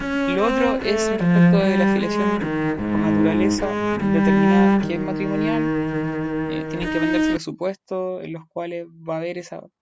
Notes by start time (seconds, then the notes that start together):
0.00 C#4
0.39 C4
0.83 A3
1.19 F3
1.63 G3
2.00 G#3
2.42 D#3
2.78 G#2
3.60 G#3
4.00 G3
4.81 D#3
6.83 D#4